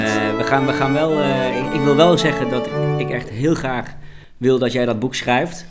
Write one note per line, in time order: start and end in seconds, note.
0.00 0.55 C#4
0.00 0.56 E4
0.00 1.08 A4
0.00 0.53 E5
0.53 0.82 D4
0.53 1.07 D4
0.53 1.07 F#5
0.82 1.08 C#4
1.07 1.61 G3
1.07 2.15 D4
1.07 1.61 B4
1.07 1.36 E5
1.36 1.50 F#5
1.52 1.64 G5
1.61 2.71 A3
1.61 3.22 A4
1.61 2.17 F#5
2.15 2.68 C#4
2.15 2.43 E5
2.43 3.23 D5
2.70 3.24 D3
2.70 3.24 F#4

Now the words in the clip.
Uh, we, gaan, we gaan wel, uh, ik, ik, wil wel zeggen dat ik echt heel graag wil dat jij dat boek schrijft.